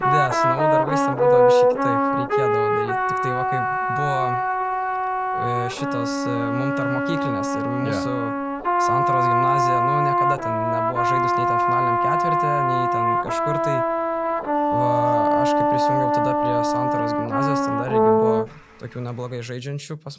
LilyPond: \new Staff \with { instrumentName = "trombone" } { \time 4/4 \tempo 4 = 104 fis'8 e'8 dis'8 cis'8 b4 cis'4 | gis'4 fis'2.~ | fis'2 cis'2~ | cis'2. f'4~ |
f'2 e'4 f'4~ | f'2. e'4~ | e'4 d'2.~ | d'2 cis'4 a4 | }